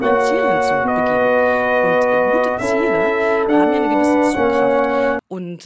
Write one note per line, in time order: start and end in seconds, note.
0.00 0.83 A#3
0.00 2.61 F#4
0.00 0.86 C#5
0.00 0.87 F#5
0.83 2.57 B3
0.83 2.60 B4
0.83 2.58 D#5
2.58 3.46 C#4
2.58 3.48 E4
2.58 3.91 A4
2.58 3.45 E5
3.46 4.33 D4
3.46 4.34 D4
3.46 5.19 F#5
3.91 4.33 B4
4.33 5.19 A#3
4.33 5.19 C#4
4.33 5.19 C#5